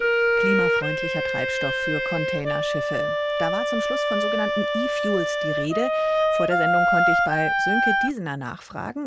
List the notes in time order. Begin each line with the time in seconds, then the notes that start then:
0.00 A#4
0.81 C5
2.43 D5
5.69 D#5
6.49 F5
7.28 G5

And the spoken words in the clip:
Klimafreundlicher Treibstoff für Containerschiffe. Da war zum Schluss von sogenannten E-Fuels die Rede. Vor der Sendung konnte ich bei Sönke Diesener nachfragen.